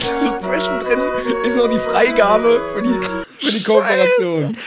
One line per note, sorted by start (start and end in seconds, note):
0.00 0.40 A#3
0.00 0.39 C#4
0.00 0.41 C#5
0.00 0.41 F#5
0.39 0.81 F#3
0.39 2.01 F#4
0.39 0.82 A#4
0.39 0.82 E5
0.82 1.23 B3
0.82 1.24 B4
0.82 1.23 D#5
1.23 1.60 A#3
1.23 1.61 C#5
1.23 1.62 C#5
1.60 1.80 B3
1.60 2.84 B4
1.60 2.01 D#5
1.84 2.02 A#3
2.02 2.21 G#3
2.02 2.22 E4
2.02 2.23 E5
2.21 2.41 F#3
2.21 2.43 F#4
2.21 2.44 D#5
2.41 2.82 E3
2.41 2.84 G#4
2.41 3.24 C#5
2.84 3.24 F#3
2.84 3.05 F#4
2.84 3.24 A#4
3.06 3.24 E4